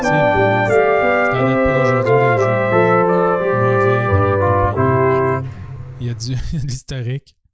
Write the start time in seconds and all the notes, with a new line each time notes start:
0.00 B3 D4 D5 G5
0.33 G3
0.67 A3 G4 F5
1.01 B3
1.35 C4 C5 E5
1.72 B3
2.04 A3 F4 F5
2.35 G3 G4 E5
2.71 F3 A4
3.07 D5
3.39 G3 G4
4.06 G2 B4
4.39 F4
4.73 C3 E4 G4 C5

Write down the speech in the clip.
c'est hein? beau. C'est beau. Ça date pas d'aujourd'hui, les jeux de mots Non. mauvais dans les compagnies. Exactement. Il y a du de l'historique.